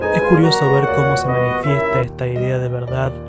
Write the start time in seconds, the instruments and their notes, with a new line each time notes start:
0.00 tuba G#3, trombone D#4, horn B4, trumpet G#5
0.23 trombone F4
0.41 tuba F#3, trombone F#4, horn A#4, trumpet A#5
0.62 tuba G#3, horn B4
0.81 tuba A#3, horn C#5, trumpet F#5
1.22 tuba B3, horn B4, trumpet D#5
1.63 tuba C#4, trombone E4, horn A#4, trumpet E5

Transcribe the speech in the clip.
Es curioso ver cómo se manifiesta esta idea de verdad